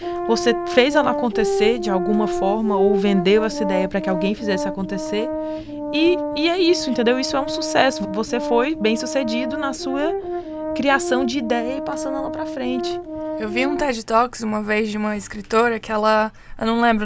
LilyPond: \new Staff \with { instrumentName = "horn" } { \time 4/4 \tempo 4 = 138 f'2 d'4 g'4 | f'2 g'4 f'8 dis'8 | d'4 dis'4 d'4 dis'4~ | dis'4 d'2 dis'4~ |
dis'2. d'4 | dis'2~ dis'8 f'8 g'8 f'8 | dis'4 f'4 dis'2~ | dis'4 f'4 dis'4 f'4 | }